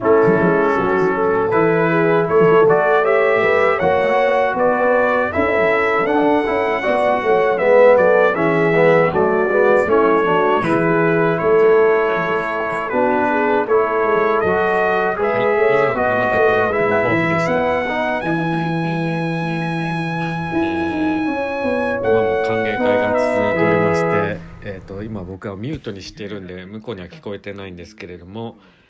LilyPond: <<
  \new Staff \with { instrumentName = "trumpet" } { \time 4/4 \tempo 4 = 79 a'2 b'4 cis''8 d''8 | e''4 fis''4 d''4 e''4 | fis''2 e''8 d''8 e''4 | d''4 cis''4 b'4 cis''4~ |
cis''4 b'4 cis''4 dis''4 | e''4 dis''4 e''4 fis''4 | gis''1~ | gis''4 fis''4. e''4. | }
  \new Staff \with { instrumentName = "horn" } { \time 4/4 e'4 fis'8 a'4 gis'8 a'4 | cis''8 b'8 cis''4 b'4 a'4~ | a'4 d''8 cis''8 b'8 a'8 gis'4 | fis'4 e'8 fis'8 gis'4 a'4~ |
a'4 fis'8 gis'8 a'2 | b'8 cis''8 b'2.~ | b'1 | cis''2 b'2 | }
  \new Staff \with { instrumentName = "trombone" } { \time 4/4 cis'2 e'4. fis'8 | g'4 fis'2 e'4 | d'8 e'8 fis'4 b4 cis'8 b8 | a8 b8 cis'8 d'8 e'2~ |
e'4 d'4 e'4 fis'4 | gis'4 fis'4 e'4. dis'8 | e'1~ | e'2 dis'4 gis'4 | }
  \new Staff \with { instrumentName = "tuba" } { \time 4/4 a8 gis8 fis4 e4 a4~ | a4 ais4 b4 cis'4 | d'8 cis'8 b8 a8 gis8 fis8 e4 | fis8 gis8 a4 e4 a4~ |
a4 b4 a8 gis8 fis4 | gis8 a8 b8 a8 gis8 e8 b4 | e2. e'8 dis'8 | cis'8 b8 a4 b4 e4 | }
>>